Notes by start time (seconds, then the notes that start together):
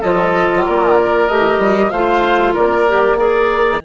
0.00 F3 F4 A4 D#5
0.65 A#3 A#4 D5
1.28 A3 G4 D#5
1.58 G3
1.90 A3 F4 C5 F5
2.53 A#3 A#4 D5
2.88 G4
3.17 G#4 A#4 D5